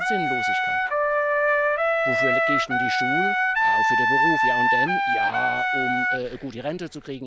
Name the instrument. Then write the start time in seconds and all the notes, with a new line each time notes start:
trumpet
0.00 F#5
0.90 D5
1.77 E5
2.70 F#5
3.55 A5
4.87 G5
5.33 F#5